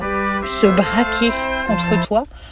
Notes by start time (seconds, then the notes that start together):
0.00 G3 G4 B4 D5
0.41 C4 C5 E5
0.63 B3
0.81 A3 A4 F5
1.25 C4 E4 G5
1.66 F3 F4 A5
1.90 E4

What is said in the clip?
se braquer contre toi